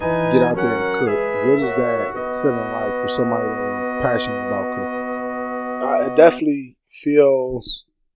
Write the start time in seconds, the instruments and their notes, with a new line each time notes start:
0.00 tuba E3, trombone D#4, horn B4, trumpet G#5
0.53 tuba F#3, trombone C#4, horn A#4, trumpet F#5
1.05 tuba G#3, trombone G#4, horn B4, trumpet E5
1.58 tuba A#3, trombone F#4, horn C#5
2.13 tuba B3, horn B4, trumpet D#5